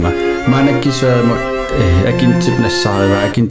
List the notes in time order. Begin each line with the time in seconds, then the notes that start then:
0.00 C#4 F4 G#4 F5
0.42 G4 A#4
0.65 F4
0.83 C4 G4 C5 E5
1.68 C3
2.07 F3 F4 A5
2.54 F4
2.91 D4 D5 A#5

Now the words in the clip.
med. Man er kisværet mod agin til nassariva agin